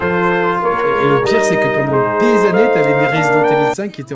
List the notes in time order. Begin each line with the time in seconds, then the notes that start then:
0.00 F3 F4 A4 C5
0.62 A#3 A#4 C#5
0.92 G#3
1.23 G3 D#4 D#5
1.87 G#3 G#4 C5
2.49 A3 C5 F5
3.12 A#3 D4 A#4
3.44 G5